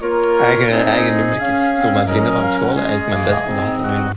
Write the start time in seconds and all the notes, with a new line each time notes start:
0.00 A#3 F4 A#4 C#5
0.68 C4 D#4 G#4 D#5
1.38 C#4 F5
1.76 C4
2.04 F#3 C#4 A#4 D#5
2.41 F5
2.60 F#5
2.74 G#3 G#4 D#5
3.10 A#3
3.44 G#2 C4
3.82 F#4